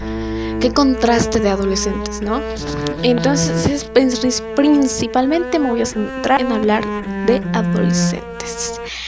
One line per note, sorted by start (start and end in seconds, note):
0.00 0.74 A2
0.75 1.48 A3
1.48 2.22 G#3
2.23 2.59 A3
2.59 2.96 D3
2.96 3.70 E3
3.70 5.17 A3
5.17 5.91 B3
5.94 6.66 C4
6.66 7.03 G#3
7.05 7.42 G3
7.43 8.15 F3
8.15 8.89 A#3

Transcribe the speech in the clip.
qué contraste de adolescentes, ¿no? Entonces, principalmente me voy a centrar en hablar de adolescentes.